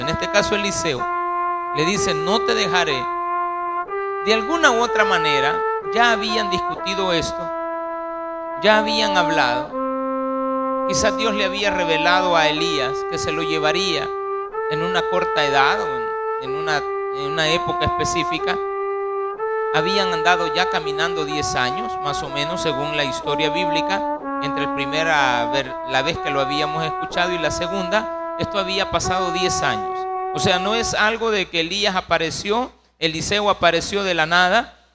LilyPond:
\new Staff \with { instrumentName = "trombone" } { \time 4/4 \tempo 4 = 62 e'4 f'4 g'4 f'4 | g'4 a'4 g'8 f'8 e'4~ | e'4 d'4 c'2 | d'4 g'2 a'4~ |
a'4 g'4 f'4 g'4 | a'4. g'8 fis'4 e'4 | d'4 cis'4 d'8 e'8 fis'4 | e'2 fis'2 | }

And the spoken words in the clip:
En este caso Eliseo le dice, no te dejaré. De alguna u otra manera, ya habían discutido esto, ya habían hablado. Quizás Dios le había revelado a Elías que se lo llevaría en una corta edad o en, en una en una época específica, habían andado ya caminando 10 años, más o menos, según la historia bíblica, entre la primera la vez que lo habíamos escuchado y la segunda, esto había pasado 10 años. O sea, no es algo de que Elías apareció, Eliseo apareció de la nada